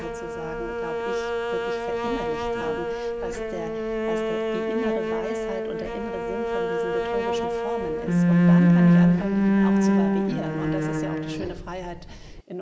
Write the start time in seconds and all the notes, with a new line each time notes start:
0.00 A#3
3.35 A3
5.85 A#3
8.07 F3
9.20 G3
10.30 D#3